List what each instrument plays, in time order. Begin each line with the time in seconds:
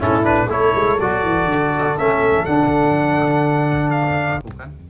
0.00 tuba A2, trombone C#4, horn E4, trumpet A4
0.23 trombone D4, trumpet B4
0.46 tuba A3, trombone E4, horn A4, trumpet C#5
0.75 tuba G#3
0.99 tuba F#3, trombone F#4, trumpet D5
1.23 tuba E3
1.45 tuba D3
1.97 tuba A3, trombone C#4, trumpet E5
2.45 tuba D3, trombone D4, trumpet F#5
3.90 trumpet F5